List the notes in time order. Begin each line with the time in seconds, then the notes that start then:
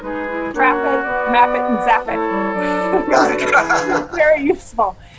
0.00 G#3 D#4 G#4 B4
0.28 E4
0.53 A#3 D4 F#4 C#5
0.78 C#4
1.03 B3 D5
2.04 A3 E4 A4 C#5
2.30 G3
2.53 F#3 D4 D5
2.80 E4
3.04 D3 F#4 B4
3.54 E3 E4 G#4
3.80 D4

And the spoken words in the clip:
trap it, map it, and zap it. very useful.